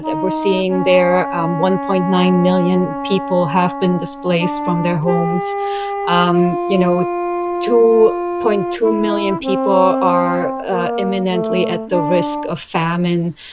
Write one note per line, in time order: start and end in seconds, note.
0.00 0.62 D#4
0.64 4.36 C#4
4.36 4.98 D4
5.02 6.27 G4
6.27 8.77 F4
8.78 9.39 E4
9.39 10.64 C4
10.65 11.26 A#3
11.26 11.88 A3
11.88 12.51 D4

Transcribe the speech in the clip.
that we're seeing there. Um, 1.9 million people have been displaced from their homes. Um, you know, two 0.2 million people are uh, imminently at the risk of famine.